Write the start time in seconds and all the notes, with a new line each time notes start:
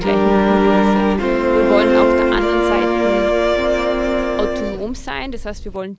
0.00 G3 D4 G4 A#4
1.17 A3 C4 F4 C5
2.37 A#3 D5
3.55 C4